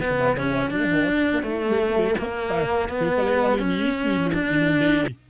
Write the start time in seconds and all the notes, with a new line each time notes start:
0.00 B3
0.37 C#4
0.70 D4
1.43 A3
2.18 A#3
2.88 B3
3.58 C#4
4.33 D4